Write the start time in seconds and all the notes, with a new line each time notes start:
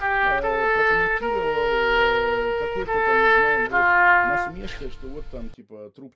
0.00 G4
0.42 A4
1.21 A#4
2.87 A4
3.71 F4